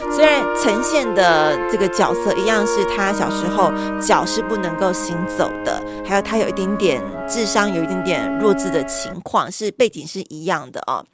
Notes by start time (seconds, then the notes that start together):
0.00 D4 F4 A#4 D5
0.52 D#4
1.02 F4 A4 C5
2.01 A#3 A#4 C#5
3.03 G3 D#4 D#5
4.07 G#3 G#4 C5
5.07 G#2
6.08 C#3 G#3 C#5
7.11 C#4 E5
8.15 C#4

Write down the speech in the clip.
虽然呈现的这个角色一样是他小时候。之后脚是不能够行走的，还有他有一点点智商，有一点点弱智的情况，是背景是一样的哦。